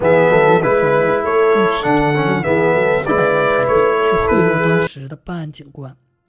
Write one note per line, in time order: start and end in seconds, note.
0.00 0.29 E3
0.00 0.61 B3
0.00 0.30 G#4
0.00 0.62 E5
0.29 0.59 F#3
0.29 0.59 A4
0.59 1.24 G#3
0.59 1.82 E4
0.59 1.21 B4
0.59 1.23 B4
1.24 1.84 A3
1.24 2.45 A4
1.24 1.82 C#5
1.82 2.46 D3
1.82 2.13 D4
1.82 2.43 F#5
2.15 2.43 C#4
2.43 2.75 E3
2.43 3.04 B3
2.43 2.73 G#4
2.43 3.04 E5
2.73 3.04 F#3
2.73 3.04 A4
3.04 3.65 G#3
3.04 4.87 E4
3.04 3.97 B4
3.04 3.66 D5
3.67 4.29 A3
3.67 4.27 C#5
3.98 4.56 A4
4.27 4.87 E3
4.27 4.87 B4
4.56 4.87 G#4